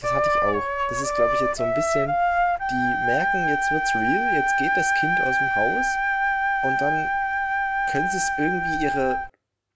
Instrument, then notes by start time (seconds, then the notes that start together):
flute
0.02 D5
0.52 C#5
1.03 D5
1.57 E5
2.06 F5
2.59 G5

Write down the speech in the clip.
Das hatte ich auch. Das ist, glaube ich, jetzt so ein bisschen, die merken, jetzt wird's real, jetzt geht das Kind aus dem Haus und dann können sie es irgendwie ihre,